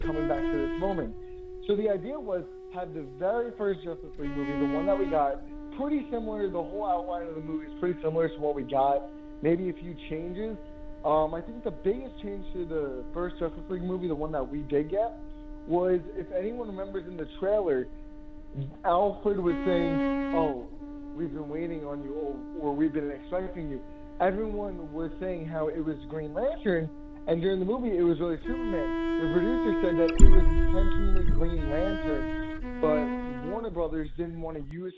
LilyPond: \new Staff \with { instrumentName = "viola" } { \time 4/4 \tempo 4 = 57 e'4 fis'2. | cis'4 d'2.~ | d'1~ | d'1~ |
d'2~ d'8 cis'4 d'8~ | d'1~ | d'2. e'4~ | e'2 dis'4 b4 | }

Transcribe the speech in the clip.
coming back to this moment. So the idea was have the very first Justice League movie, the one that we got, pretty similar. The whole outline of the movie is pretty similar to what we got. Maybe a few changes. Um, I think the biggest change to the first Justice League movie, the one that we did get, was if anyone remembers in the trailer, Alfred was saying, "Oh, we've been waiting on you," or, or "We've been expecting you." Everyone was saying how it was Green Lantern, and during the movie, it was really Superman. The producer said that it was intentionally Green Lantern, but Warner Brothers didn't want to use